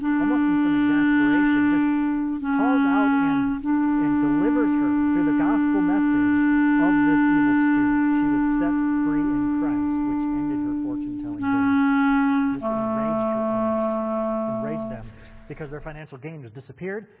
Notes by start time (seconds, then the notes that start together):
0.00 D4
2.40 C#4
3.60 D4
11.39 C#4
12.59 A3